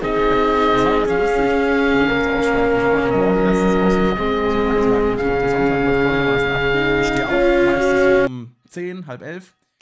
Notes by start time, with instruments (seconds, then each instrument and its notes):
0.00 cello C4, viola D#4, horn G#4, oboe D#5
1.05 cello C#4, viola C#4, oboe F5
2.07 cello A#3, horn A#4
3.10 cello F#3, oboe D#5
4.16 cello G#3, viola C4, horn G#4
5.16 cello C#3, viola C#4, oboe F5
6.74 viola D#4
7.25 cello C#4, viola F4, horn C#5
7.77 viola F#4